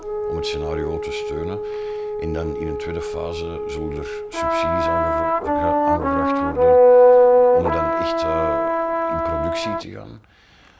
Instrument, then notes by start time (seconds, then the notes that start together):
trombone
0.00 G#4
4.32 E4
5.45 D4
6.02 C#4
6.55 B3
7.67 E4